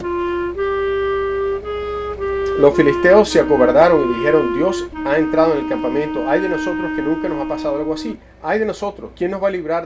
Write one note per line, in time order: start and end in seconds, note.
0.00 0.54 F4
0.54 1.61 G4
1.61 2.16 G#4
2.17 2.70 G4
2.70 3.25 F4
3.25 3.78 D#4
3.78 4.87 F4
4.92 8.15 D#4